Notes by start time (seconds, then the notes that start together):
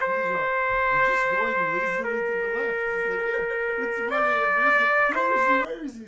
0.00 C5
2.04 A#4
4.10 D5
5.14 C5